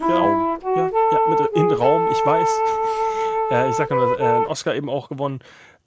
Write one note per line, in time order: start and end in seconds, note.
0.00 0.58 E4
0.61 0.91 F#4
0.91 1.49 A4
1.49 1.79 G#4
1.80 3.88 A4
3.88 4.17 B4
4.17 4.47 A4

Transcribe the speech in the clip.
Ja. Raum. Ja, ja, mit in Raum, ich weiß. äh, ich sag nur, äh, einen Oscar eben auch gewonnen.